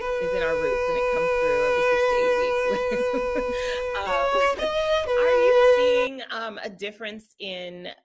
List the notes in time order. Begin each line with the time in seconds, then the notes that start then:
0.00 B4
4.05 C#5
4.58 D#5
5.06 B4